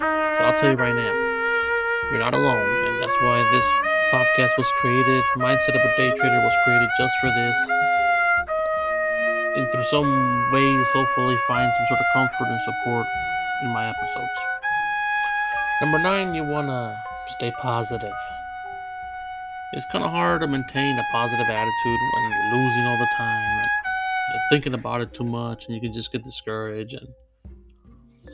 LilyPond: \new Staff \with { instrumentName = "trumpet" } { \time 4/4 \tempo 4 = 78 dis'4 ais'2 b'4 | cis''4 dis''4 cis''4 dis''4 | f''4 fis''4 f''4 dis''4~ | dis''4 cis''2 f''4 |
fis''2. gis''4~ | gis''4 fis''2.~ | fis''2. gis''4 | ais''4 gis''2 fis''4 | }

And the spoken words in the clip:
but I'll tell you right now, you're not alone, and that's why this podcast was created. Mindset of a Day Trader was created just for this uh, and through some ways, hopefully, find some sort of comfort and support in my episodes. Number nine, you want to stay positive. It's kind of hard to maintain a positive attitude when you're losing all the time and you're thinking about it too much and you can just get discouraged and